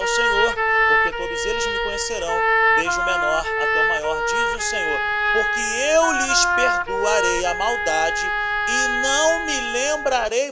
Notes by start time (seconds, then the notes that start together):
0.00 A#4
0.56 A4
1.11 A#4
2.27 A4
2.84 F4
3.43 A4
4.02 A#4
4.57 G#4
6.01 F#4
6.27 F4
6.86 A#4
7.43 G#4